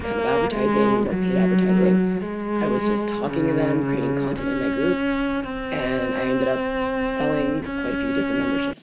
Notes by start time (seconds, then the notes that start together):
0.00 A#3
0.51 G#3
1.11 F#3
2.21 G#3
3.27 C#3
4.36 C#4
5.43 C4
7.65 C#4